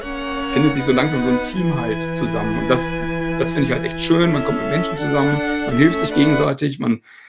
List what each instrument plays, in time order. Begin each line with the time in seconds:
0.00 cello A#3, viola C#4, violin C#5 F#5
0.77 cello B3, viola D#4, violin B4
1.53 cello E3, viola E4, violin G#5
4.19 cello C#4, violin A4 E5
4.96 viola D4, cello D4, violin F#5
5.71 cello A3, viola C#4, violin E5
6.08 viola D4, violin B4 F#5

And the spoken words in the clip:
findet sich so langsam so ein Team halt zusammen. Und das, das finde ich halt echt schön. Man kommt mit Menschen zusammen, man hilft sich gegenseitig, man